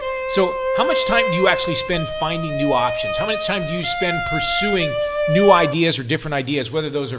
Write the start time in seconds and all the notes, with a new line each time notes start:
0.00 C5
1.92 D#5
3.82 F5
4.79 D5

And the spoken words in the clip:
So, how much time do you actually spend finding new options? How much time do you spend pursuing new ideas or different ideas, whether those are